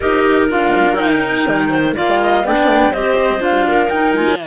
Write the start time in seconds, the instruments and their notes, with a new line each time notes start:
0.00 cello D#4, clarinet G4 A#4, flute D#5
0.48 cello D4, clarinet F4, flute F5
0.95 cello D#4, clarinet D#4, flute G5
1.47 cello D#3
1.70 clarinet C5
1.94 cello A#3, clarinet F4 D5, flute F5
2.22 clarinet D#5
2.43 cello B3, clarinet D4 D5, flute G5
2.92 cello C4, clarinet G4 C5, flute D#5
3.39 cello D4, clarinet F4, flute F5
3.67 clarinet A#4
3.89 cello D#4, clarinet D#4, flute G5
4.14 clarinet F4, flute G#5